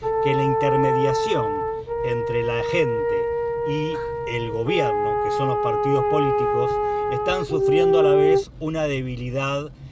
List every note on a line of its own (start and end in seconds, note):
0.02 1.86 A4
1.86 4.66 A#4
4.66 7.47 G#4
7.49 8.43 G4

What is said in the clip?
que la intermediación entre la gente y el gobierno, que son los partidos políticos, están sufriendo a la vez una debilidad